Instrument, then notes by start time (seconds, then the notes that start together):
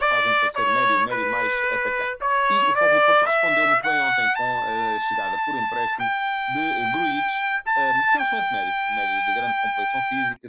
trumpet
0.00 D5
0.55 C#5
1.09 B4
2.21 C#5
2.75 D5
3.26 E5
3.83 F#5
4.35 A5
5.99 G5
7.65 A5
8.18 G5